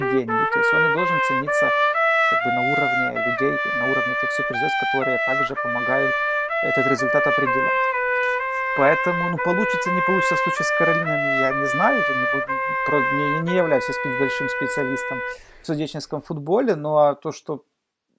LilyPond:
\new Staff \with { instrumentName = "trumpet" } { \time 4/4 \tempo 4 = 125 g'8 a'8 ais'4 c''4 d''4 | e''4 f''4. e''8 d''4~ | d''4. g''4 e''4 d''8~ | d''4. e''4 d''4 c''8~ |
c''8 b'4 c''2 b'8~ | b'8 c''4. d''4 e''4 | d''2 c''2 | b'1 | }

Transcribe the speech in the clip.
деньги, то есть он и должен цениться как бы на уровне людей, на уровне тех суперзвезд, которые также помогают этот результат определять. Поэтому, ну, получится, не получится в случае с Каролиной, ну, я не знаю, не, не, не являюсь спец, большим специалистом в студенческом футболе, но то, что